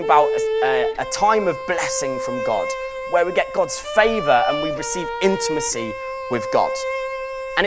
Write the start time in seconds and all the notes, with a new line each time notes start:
0.00 A4
1.00 C5
3.84 D5
4.77 A#4
5.73 C5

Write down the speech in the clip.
about a, a, time of blessing from God, where we get God's favor and we receive intimacy with God. And